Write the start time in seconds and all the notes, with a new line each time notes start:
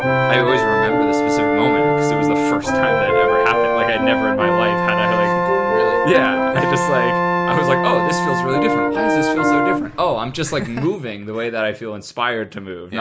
0.00 C3 E4 C5 G5
0.45 C#4 A4 A5
0.88 D4 F5
1.77 D3
2.18 D4
2.63 C4 E4 C5 G5
2.86 A#3
3.07 A3 F4 F5
3.27 G5
3.51 A#3 D5
3.93 C4 E4 C5
4.37 F3 F4 A5
5.46 G3
5.69 A3
5.88 A#3
6.12 C4 G5
6.35 E4
6.53 F3 F4 A5
8.48 D4 A#4 F5
8.94 D#4 G5
9.36 D4 F4 F5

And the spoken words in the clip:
I always remember the specific moment because it was the first time that ever happened. Like I'd never in my life had I like really yeah. I just like I was like, oh, this feels really different. Why does this feel so different? Oh, I'm just like moving the way that I feel inspired to move, Yeah.